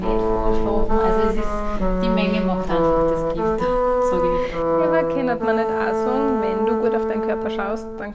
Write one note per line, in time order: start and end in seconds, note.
0.01 0.88 A2
0.88 1.32 A3
1.36 1.79 G#3
1.79 2.67 F#3
2.67 3.34 E3
3.36 3.58 A3
3.58 4.47 B3
4.51 5.39 E3
5.39 8.05 A3